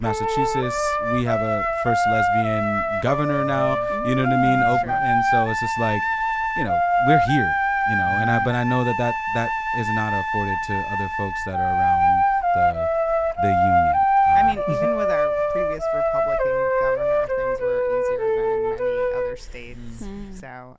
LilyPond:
\new Staff \with { instrumentName = "flute" } { \time 4/4 \tempo 4 = 99 a'4 d''4 e''4 f''4 | e''4 d''2 f''4 | g''4 a''2 f''4 | g''2 a''2~ |
a''2. g''4~ | g''8 f''8 e''4 f''4 g''4 | d''2 e''4 c''4 | d''8 c''8 b'4 a'4 b'4 | }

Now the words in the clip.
Massachusetts. We have a first lesbian governor now. You know what I mean? That's Open, and so it's just like, you know, we're here. You know, and I but I know that that that is not afforded to other folks that are around the the union. I Um, mean, even with our previous Republican governor, things were easier than in many other states. Mm. So